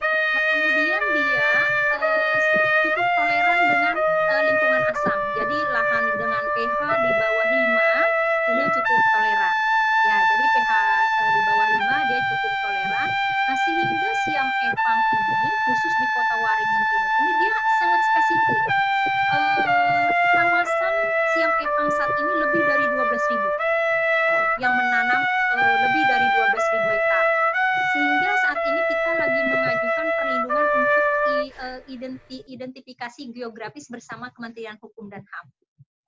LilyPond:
\new Staff \with { instrumentName = "trumpet" } { \time 4/4 \tempo 4 = 61 dis''4 d''4 dis''4 f''4 | dis''4 d''2 e''4~ | e''4 a''2. | g''2. a''4~ |
a''2. g''4 | f''4 e''4 d''2 | e''4 fis''4 g''4 e''4 | fis''4 e''2 d''4 | }